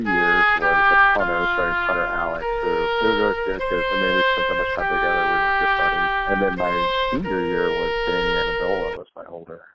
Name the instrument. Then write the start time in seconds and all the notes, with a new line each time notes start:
oboe
0.05 G#4
0.61 G4
1.18 F4
2.41 A#4
3.59 C5
4.78 G4
6.57 C5
7.24 A#4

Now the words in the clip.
years was the punter, the starting punter Alex. Who it was always good because I mean we spent so much time together, we were good buddies. And then my senior year was Danny Amendola was my holder.